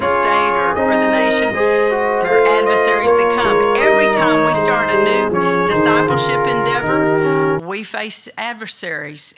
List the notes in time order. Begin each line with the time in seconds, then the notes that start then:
0.00 C#4 F4 G#4 C#5
0.74 C4 D#4 D#5
1.15 A#4
1.52 G#3 G#4 C5
1.90 F#4
2.24 A3 F4 F5
2.64 D#5
3.02 A#3 A#4 C#5
3.44 G#3
3.79 G3 D#4 D#5
4.16 D#3 C#5
4.54 G#3 G#4 C5
4.91 G3
5.30 F3 C#4 C#5
5.69 D#3 D#4 C5
6.06 C#3 F4 A#4
6.81 D#3 D#4 G4
7.22 C#4